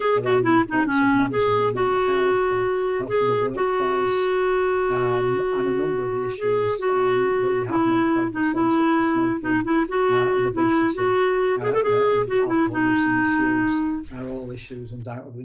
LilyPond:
\new Staff \with { instrumentName = "clarinet" } { \time 4/4 \tempo 4 = 137 gis'8 fis'8 e'8 dis'8 cis'4 gis'4 | fis'2. gis'4 | fis'1~ | fis'2~ fis'8 gis'4 fis'8~ |
fis'4. e'4. dis'8 e'8~ | e'4. dis'8 e'8 fis'4. | e'4 fis'4. gis'16 a'16 gis'4 | fis'8 e'8 dis'2. | }